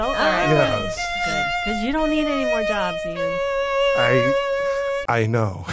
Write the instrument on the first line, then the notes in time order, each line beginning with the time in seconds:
violin
0.02 D#5
0.96 F5
1.98 D#5
3.15 C#5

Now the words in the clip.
All right. yes, Good. Because you don't need any more jobs, Ian. I. I know.